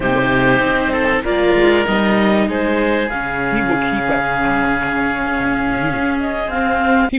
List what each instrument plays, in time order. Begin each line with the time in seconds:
0.00 cello C3, viola D#4, oboe G4, clarinet C5
0.59 cello C4
0.92 oboe A4
1.24 cello A#3, viola F4, oboe A#4, clarinet D5
1.54 cello G#3
1.85 cello G3, viola D#4, clarinet D#5
2.47 cello G#3, oboe G#4, clarinet C5
3.09 cello C#3, viola C#4, clarinet F5
5.26 cello C#4
6.19 clarinet D#5
6.47 cello C4, viola C4, clarinet F5